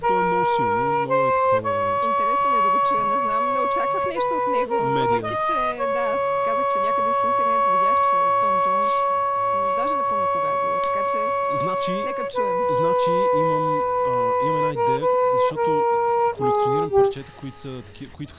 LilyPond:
\new Staff \with { instrumentName = "saxophone" } { \time 4/4 \tempo 4 = 112 ais'2 c''4 cis''4~ | cis''2.~ cis''8. b'16~ | b'8. ais'4 dis''4 cis''4~ cis''16~ | cis''1~ |
cis''1~ | cis''2. b'4~ | b'2.~ b'8 ais'8 | b'4 ais'4. gis'4 g'8 | }